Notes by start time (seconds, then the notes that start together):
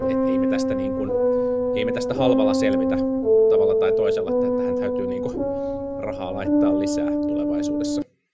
0.00 C4
1.07 B3
2.15 C4
3.22 A3
4.26 B3
5.36 C#4
6.44 D4